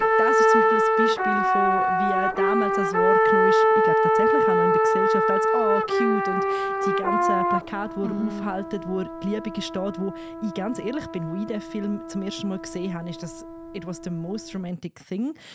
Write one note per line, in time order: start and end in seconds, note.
0.00 1.17 A4
1.17 2.35 F#4
2.36 2.93 G4
2.93 5.87 A4
5.88 7.04 G4
7.04 7.63 F4
7.63 14.68 E4